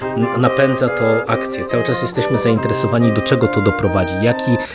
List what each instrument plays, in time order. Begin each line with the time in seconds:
0.00 tuba C3, trombone D#4, horn G4, trumpet C5
0.21 trombone F4, trumpet D5
0.41 tuba C4, trombone G4, horn C5, trumpet D#5
0.84 tuba B3, trombone G#4, horn D5, trumpet F5
1.27 tuba C4, trombone G4, horn C5, trumpet D#5
1.51 trumpet D5
1.68 tuba F3, trombone G#4, trumpet D#5
1.90 trombone F4
2.14 tuba G3, trombone D4, horn B4, trumpet D5
2.32 trombone D#4
2.47 trombone F4
2.55 tuba C3, trombone D#4, horn G4, trumpet C5
2.97 tuba C4, trombone G4, horn C5, trumpet D#5
3.40 tuba D4, trombone F4, trumpet F5
3.60 horn A#4
3.83 tuba D#4, trombone D#4, trumpet G5
4.26 tuba C4, horn C5, trumpet A5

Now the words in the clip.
napędza to akcję. Cały czas jesteśmy zainteresowani, do czego to doprowadzi, jaki,